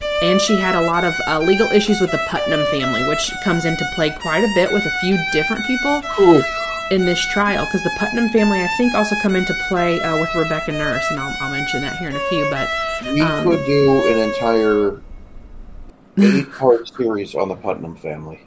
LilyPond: \new Staff \with { instrumentName = "violin" } { \time 4/4 \tempo 4 = 129 d''4 e''4 fis''4 g''4 | fis''8 e''8 d''4 e''4 fis''4~ | fis''4 ais''4 fis''4 g''4 | fis''4 e''2 fis''4 |
gis''2 a''4 gis''4 | fis''4 e''2 dis''8 e''8 | fis''2 cis''4 e''4 | dis''4 cis''2. | }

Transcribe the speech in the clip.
And she had a lot of uh, legal issues with the Putnam family, which comes into play quite a bit with a few different people in this trial. Because the Putnam family, I think, also come into play uh, with Rebecca Nurse, and I'll, I'll mention that here in a few. But We um, could do an entire eight-part series on the Putnam family.